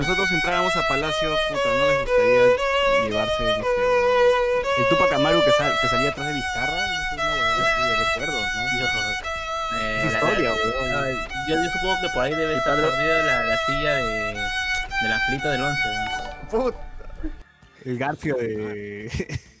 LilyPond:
\new Staff \with { instrumentName = "violin" } { \time 4/4 \tempo 4 = 117 fis''4 e''4 dis''4 cis''4 | b'4 cis''4 dis''4 b'4~ | b'4 cis''4 d''4 e''4 | fis''2 e''2 |
fis''2 e''2~ | e''2 fis''2 | e''1 | fis''4 g''4 fis''2 | }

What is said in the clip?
nosotros entráramos a Palacio, puta, ¿no les gustaría llevarse, no sé, weón? El Tupac Amaru que, sal- que salía atrás de Vizcarra? Es una huevada así de recuerdos, ¿no? Dios. Eh, Es la- historia, la- weón. ah, yo, yo supongo que por ahí debe El estar perdida la, la silla de, del angelito del 11. ¿no? Puta. El Garfio de...